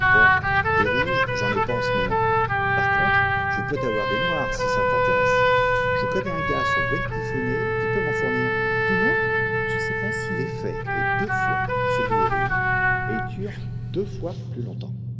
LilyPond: \new Staff \with { instrumentName = "oboe" } { \time 4/4 \tempo 4 = 144 fis'4 g'8 a'8 b'8 c''8 b'8. a'16 | b'4 a'4 g'2~ | g'4 c''2 b'4~ | b'2. cis''4~ |
cis''4 a'2.~ | a'1~ | a'2 g'4 fis'4 | b'4 a'8 g'8 fis'2 | }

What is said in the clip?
Bon, des rouges, j'en ai pas en ce moment. Par contre, je peux t'avoir des noirs si ça t'intéresse. Je connais un gars sur le Wenkifune qui peut m'en fournir. Des noirs? Je sais pas si. L'effet est deux fois celui des rouges et il dure deux fois plus longtemps.